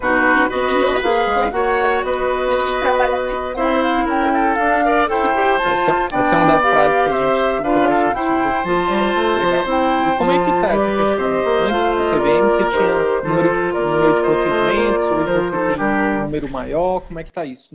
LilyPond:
<<
  \new Staff \with { instrumentName = "flute" } { \time 4/4 \tempo 4 = 118 b'4 dis''4 f''4 fis''4 | dis''2. e''8 f''8 | g''4 f''4 g''4 a''4 | g''4 f''4 e''4 f''4 |
g''4 a''2 g''4 | a''4 d''4 dis''4 f''8 dis''8 | d''4 c''2 d''4 | dis''4 d''4 c''4 ais'4 | }
  \new Staff \with { instrumentName = "oboe" } { \time 4/4 fis'4 b'2 cis''4 | b'2. c''4 | ais'8 a'4 d''8 c''2 | d''2 c''4 b'8 a'8 |
c''1~ | c''4 b'4 c''2 | ais'2 a'4 ais'4 | c''4. ais'4 a'8 g'4 | }
  \new Staff \with { instrumentName = "clarinet" } { \time 4/4 dis'4 fis'4 gis'4 fis'4~ | fis'2. e'4~ | e'4 d'8 ais'8 a'8 g'8 f'4 | d'4 g'2 f'4 |
e'4 f'2 e'4 | f'4 g'2 f'4~ | f'4 g'4 f'2~ | f'2~ f'8 dis'8 d'4 | }
  \new Staff \with { instrumentName = "bassoon" } { \time 4/4 b,4 b4 ais8 gis8 ais4 | b2. c'4 | cis'4 d'4 e'4 f'4 | b2 c'4 d'4 |
e'4 f8 g8 a8 f8 c'4 | f4 g4 c'8 ais8 a4 | ais4 dis4 f4 ais4~ | ais8 a8 ais4 f4 g4 | }
>>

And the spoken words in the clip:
Eu vou vir, eu tenho milhões de coisas para fazer. A gente trabalha mais fora do consultório do que dentro. Essa, é, essa é uma das frases que a gente escuta bastante de vocês. É, Legal. É. E como é que tá essa questão? Antes do CVM, você tinha número de, número de procedimentos, hoje você tem um número maior, como é que tá isso?